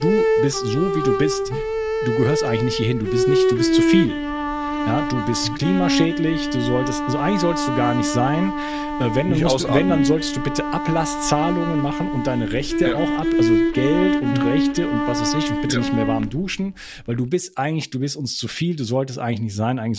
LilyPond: \new Staff \with { instrumentName = "viola" } { \time 4/4 \tempo 4 = 118 a'4 g'2 a'4~ | a'2 fis'4 e'4 | d'2. cis'4 | d'1~ |
d'2. cis'4 | d'1~ | d'4 e'8 d'8 e'4 d'4 | cis'4 d'2 cis'4 | }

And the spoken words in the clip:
du bist so, wie du bist, du gehörst eigentlich nicht hierhin, du bist nicht, du bist zu viel. Ja, du bist mhm. klimaschädlich, du solltest, also eigentlich solltest du gar nicht sein. Äh, wenn, nicht musst du, wenn, dann solltest du bitte Ablasszahlungen machen und deine Rechte ja. auch ab, also Geld und mhm. Rechte und was weiß ich, und bitte ja. nicht mehr warm duschen, weil du bist eigentlich, du bist uns zu viel, du solltest eigentlich nicht sein, eigentlich